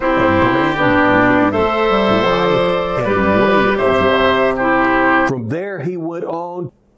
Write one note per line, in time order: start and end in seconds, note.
0.00 0.73 C4
0.00 0.77 E4
0.00 1.51 G4
0.00 0.76 C5
0.76 1.52 B3
0.76 1.51 D4
0.76 1.51 D5
1.51 1.89 A3
1.51 3.03 A4
1.51 3.03 C5
1.51 2.27 E5
1.89 2.24 G3
2.24 3.00 F3
2.24 3.78 D5
3.04 3.81 G3
3.04 4.57 G4
3.04 3.77 B4
3.77 5.29 C3
3.77 4.53 C5
3.77 4.54 E5
4.56 5.29 E4
4.56 5.29 G4
4.56 5.29 C5